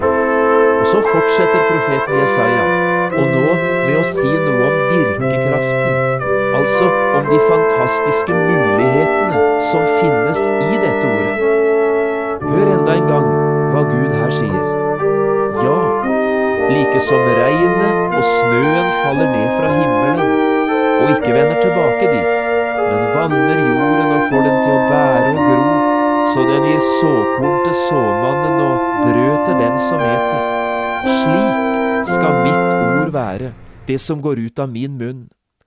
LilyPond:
<<
  \new Staff \with { instrumentName = "trumpet" } { \time 4/4 \tempo 4 = 58 a'4 c''4 d''4 e''4 | d''4 e''4 d''4 c''4 | d''8 e''8 f''4 e''2 | d''2.~ d''8 dis''8~ |
dis''4. f''8 g''8 gis''4 g''8~ | g''8 f''2 g''4 a''8~ | a''8 ais''2 a''4.~ | a''4 g''2 f''4 | }
  \new Staff \with { instrumentName = "horn" } { \time 4/4 e'4 a'4 b'4 c''4 | b'4 c''4 b'4 a'4 | g'4 a'4 ais'4 a'4 | fis'2 a'8 ais'8 a'8 g'8~ |
g'8 c''8 a'8 ais'4 c''4 ais'8 | c''8 d''2 ais'4 c''8~ | c''8 d''4 c''2~ c''8 | d''2 c''8 ais'8 a'4 | }
  \new Staff \with { instrumentName = "trombone" } { \time 4/4 c'4 e'4 f'4 g'4~ | g'2~ g'8 f'8 e'4 | d'2. cis'4 | a2 d'8 g'8 f'8 dis'8 |
d'8 f'2 dis'8 f'8 g'8 | a'8 ais'4. gis'8 g'8 f'8 dis'8~ | dis'8 f'4 g'4 f'4.~ | f'2 e'4 c'4 | }
  \new Staff \with { instrumentName = "tuba" } { \time 4/4 a2 g8 f8 e8 f8 | g4 c4 g4 a4 | ais4 a4 g4 a4 | d2 fis8 g4 c'8 |
ais8 a8 f8 ais4 c'8 d'8 dis'8~ | dis'8 ais2 dis'8 d'8 c'8~ | c'8 d'4 e'4 f'4 e'8 | d'8 c'8 ais4 c'4 f4 | }
>>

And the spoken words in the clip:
Og så fortsetter profeten Jesaja, og nå med å si noe om virkekraften, altså om de fantastiske mulighetene som finnes i dette ordet. Hør enda en gang hva Gud her sier. Ja, like som regnet og snøen faller ned fra himmelen, og ikke vender tilbake dit, men vanner jorden og får den til å bære og gro, så den gir såkorn til såmannen og brød til den som eter. Slik skal mitt ord være, det som går ut av min munn.